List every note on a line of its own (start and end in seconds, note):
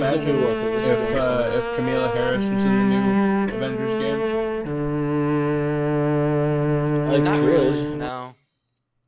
0.00 1.16 A3
1.18 2.32 A#3
2.32 3.48 G3
3.50 4.64 A3
4.64 8.09 D3